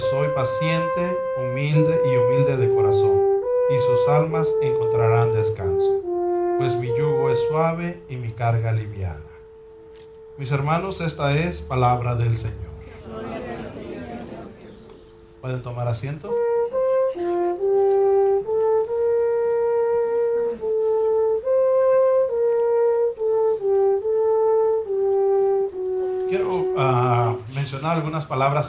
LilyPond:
\new Staff \with { instrumentName = "horn" } { \time 4/4 \tempo 4 = 70 c''2 b'4 g'4 | b'4 a'4. g'8 f'4 | ais'4 a'2.~ | a'1~ |
a'2. ais'8 c''8 | f'8 g'4 a'8 ais'2 | a'4 c''4 ais'4 a'8 g'8 | a'4 g'4 fis'2 | }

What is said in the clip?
soy paciente, humilde y humilde de corazón, y sus almas encontrarán descanso pues mi yugo es suave y mi carga liviana. Mis hermanos, esta es palabra del Señor. ¿Pueden tomar asiento? Quiero ah, mencionar algunas palabras